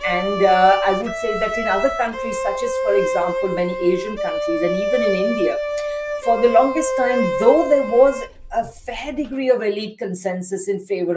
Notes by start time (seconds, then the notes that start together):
0.00 D5
1.05 E5
2.12 C5
4.16 D5
6.22 C5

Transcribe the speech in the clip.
And uh, I would say that in other countries, such as, for example, many Asian countries and even in India, for the longest time, though there was a fair degree of elite consensus in favor